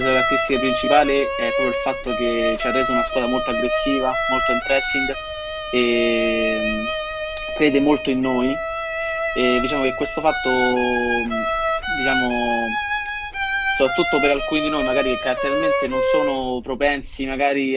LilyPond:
\new Staff \with { instrumentName = "violin" } { \time 4/4 \tempo 4 = 117 e''4 dis''4 cis''2 | dis''4 e''4 dis''2 | e''4 fis''4 dis''2~ | dis''1 |
e''1 | fis''4 gis''4 e''4 fis''4 | gis''2 g''4 f''4 | dis''2 cis''4 c''4 | }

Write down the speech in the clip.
delle caratteristiche principali è proprio il fatto che ci ha reso una squadra molto aggressiva, molto in pressing e mm, crede molto in noi. E diciamo che questo fatto, mm, diciamo, soprattutto per alcuni di noi magari che caratterialmente non sono propensi magari